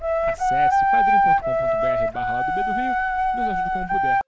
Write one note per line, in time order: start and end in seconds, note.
0.00 0.35 E5
0.38 0.70 F#5
0.70 1.40 G5
1.41 2.11 E5
2.13 3.87 F#5
3.87 4.21 G5